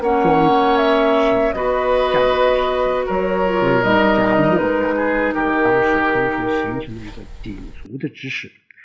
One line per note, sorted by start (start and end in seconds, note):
0.00 1.52 A#3
0.00 1.54 C#4
0.00 1.55 C#5
0.00 0.77 F#5
0.77 1.52 E5
1.52 3.06 B3
1.52 3.44 F#4
1.52 3.05 B4
1.52 3.04 D#5
3.05 3.83 F#3
3.05 4.95 A#4
3.05 3.83 C#5
3.45 3.82 F4
3.82 4.57 G3
3.82 6.86 D#4
3.82 4.57 D#5
4.57 5.33 G#3
4.57 5.33 B4
4.96 5.34 G#4
5.33 6.86 D#3
5.33 6.86 G4
5.33 6.85 A#4